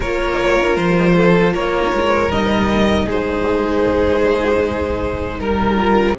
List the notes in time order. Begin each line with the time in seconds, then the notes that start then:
0.00 A#3 F4 A#4 C#5
0.76 F3 C5
1.16 A4
1.53 A#3 A#4 C#5
1.93 G#3
2.28 G3 D#4 D#5
3.05 G#3 G#4 C5
5.39 G3 A#4
5.77 F4